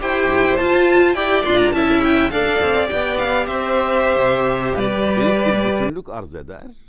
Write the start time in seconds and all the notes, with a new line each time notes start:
0.00 E4 G4 C5 G5
0.56 F4 A5
1.13 E4 G4 D5 G5
1.45 D4 F4 C6
1.57 A#5
1.72 C#4 E4 E5 A5
2.03 G5
2.30 D4 A4 D5 F5
2.60 C4
2.86 B3 G4 G5
3.18 F5
3.46 C4 C5 E5
4.16 C3
4.75 G3 B4 D5